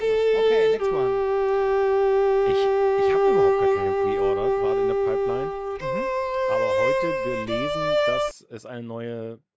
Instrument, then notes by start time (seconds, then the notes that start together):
violin
0.00 A4
0.79 G4
5.80 C5
7.47 D5